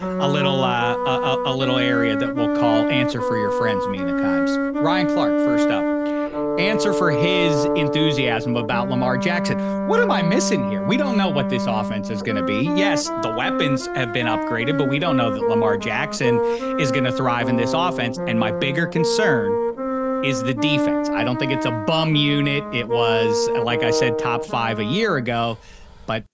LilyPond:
\new Staff \with { instrumentName = "bassoon" } { \time 4/4 \tempo 4 = 76 fis4 b4 cis'4 d'4 | b4 cis'4 d'2 | d2. g4~ | g2.~ g8 c'8 |
d'8 e'8 c'8 f'8 dis'8 cis'8 c'8 ais8 | gis8 ais8 c'4 c4 f4 | ais4 c'4 d'4 dis'4 | gis4 ais4 dis4 gis4 | }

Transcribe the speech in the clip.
a little uh a, a little area that we'll call answer for your friends, Mina Kimes. Ryan Clark, first up. Answer for his enthusiasm about Lamar Jackson. What am I missing here? We don't know what this offense is going to be. Yes, the weapons have been upgraded, but we don't know that Lamar Jackson is going to thrive in this offense. And my bigger concern is the defense. I don't think it's a bum unit. It was, like I said, top five a year ago, but